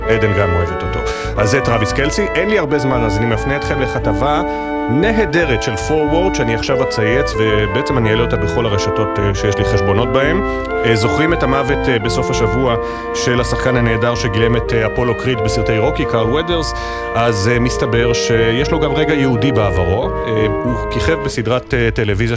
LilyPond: <<
  \new Staff \with { instrumentName = "trumpet" } { \time 4/4 \tempo 4 = 90 e''4 fis''4 d''4 e''4 | fis''4 g''4 fis''2 | g''4 fis''4 e''8 d''8 c''4 | b'4 a'4 d''4 e''4 |
f''4 g''4 f''4 d''4~ | d''2 dis''4 f''4 | d''2. dis''4 | f''4 dis''4 cis''4 c''4 | }
  \new Staff \with { instrumentName = "horn" } { \time 4/4 cis''2 b'4 a'4~ | a'1~ | a'2 b'4 e'8 a'8~ | a'8 gis'8 e'4 g'2 |
a'4 ais'4 a'4 ais'4~ | ais'2. c''4 | ais'1 | gis'4 g'8 gis'8 ais'8 g'8 gis'4 | }
  \new Staff \with { instrumentName = "trombone" } { \time 4/4 a'2 fis'4 e'4 | d'4 cis'4 d'2 | e'4 d'4 b4 c'8 d'8 | e'4 c'4 b4 c'4~ |
c'8 f'4 e'8 f'2~ | f'2 g'4 f'4~ | f'2. ais4~ | ais2 dis'2 | }
  \new Staff \with { instrumentName = "tuba" } { \time 4/4 a8 gis8 fis8 a8 b4 cis'4 | d'4 a4 d'2 | cis'4 d'4 gis4 a4 | e4 a4 g4 c'4 |
a8 d'8 ais8 c'8 f4 ais4~ | ais4. a8 g4 a4 | ais2~ ais8 gis8 g8 f8 | dis8 d8 dis8 f8 g8 dis8 gis4 | }
>>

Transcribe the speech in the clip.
עדן גם אוהבת אותו. אז זה טרוויס קלסי, אין לי הרבה זמן, אז אני מפנה אתכם לכתבה נהדרת של פורוורד שאני עכשיו אצייץ ובעצם אני אעלה אותה בכל הרשתות אה, שיש לי חשבונות בהן. אה, זוכרים את המוות אה, בסוף השבוע של השחקן הנהדר שגילם את אפולו קריד בסרטי רוקי, קארל ווד'רס, אז מסתבר שיש לו גם רגע יהודי בעברו. הוא כיכב בסדרת טלוויזיה